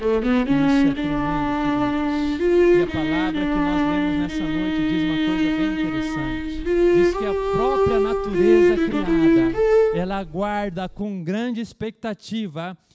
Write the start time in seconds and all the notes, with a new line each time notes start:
0.00 A3
0.23 B3
0.46 C#4
0.96 D4
2.39 F4
2.87 D#4
3.34 D4
4.28 D#4
6.65 F4
7.12 G4
8.34 F4
8.77 E4
8.92 D4
9.06 E4
9.53 A4